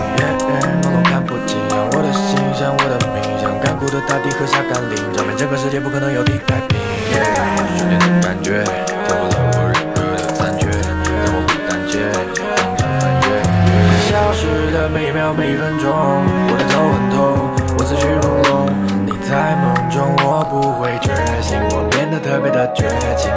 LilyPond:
\new Staff \with { instrumentName = "cello" } { \time 4/4 \tempo 4 = 94 c'4 f4 c'4 g4 | c'2 f'4 e'8 d'8 | c'4 d'4 c'8 ais8 a8 g8 | f4 ais2 dis4~ |
dis4 dis'4 d'4 ais4 | c'4 f4 a4 ais4 | dis'4 fis4 g4 c4 | d4 g,4 g8 f8 e4 | }